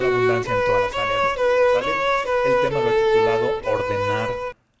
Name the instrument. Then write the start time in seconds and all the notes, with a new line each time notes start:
violin
0.00 F#4
0.46 B4
0.92 C#5
1.36 B4
1.81 C#5
2.25 B4
2.70 A4
3.63 B4